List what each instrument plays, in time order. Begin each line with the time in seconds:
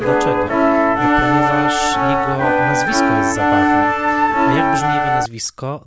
0.00 double bass B3, saxophone D4, trumpet G#4, flute B4
0.48 double bass C#4, saxophone E4, trumpet A4, flute E5
0.95 double bass D4, saxophone D4, flute F#5
1.91 saxophone C#4, double bass C#4
2.37 double bass B3, saxophone D4, trumpet B4, flute G5
2.86 double bass C#4, saxophone E4, trumpet A4
3.34 double bass D4, saxophone D4, flute F#5
3.83 flute A5
4.32 double bass C#4, saxophone E4
4.56 flute G5
4.76 saxophone D4, double bass D4, flute F#5